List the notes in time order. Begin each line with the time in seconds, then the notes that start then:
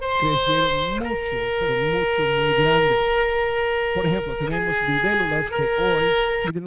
0.00 C5
1.03 A#4
4.50 G#4
5.50 A#4